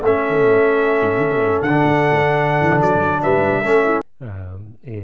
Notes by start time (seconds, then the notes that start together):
0.00 A3 A4 E5
0.06 C#4
1.61 D3 F#5
1.67 D4
2.60 E3
2.81 F#3 D5
3.22 G3 B4 E5
3.61 A3 C#4 A4
3.84 E4